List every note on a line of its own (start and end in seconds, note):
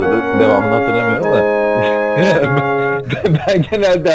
0.00 0.30 A#3
0.00 1.20 C#4
0.00 0.61 A#4
0.00 0.60 F#5
0.32 0.58 C4
0.58 1.18 C#4
0.58 0.89 G#4
0.58 1.20 F5
0.89 1.19 A#4
1.18 2.39 G#3
1.18 2.41 D#4
1.18 2.41 C5
1.18 2.42 G#5
2.42 3.04 C#3
2.42 3.03 C#4
2.42 3.05 G#4
2.42 3.03 F5